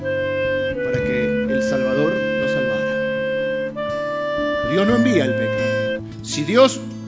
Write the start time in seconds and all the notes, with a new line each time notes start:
0.00 C5
0.74 B4
1.47 C5
3.75 D5
5.23 C5